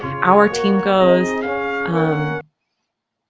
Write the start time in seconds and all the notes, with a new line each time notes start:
0.00 C#3 F4 G#4 C#5
0.50 A#3 F#4 A#4
0.95 C4 D#4 G#4 D#5
1.42 C#4 F5
1.91 A#3 A#4 F#5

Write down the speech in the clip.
our team goes. Um,